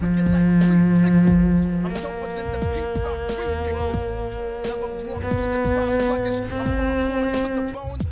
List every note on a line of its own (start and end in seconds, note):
0.00 1.89 F3
1.89 5.21 A#3
5.22 6.49 B3
6.50 7.75 C4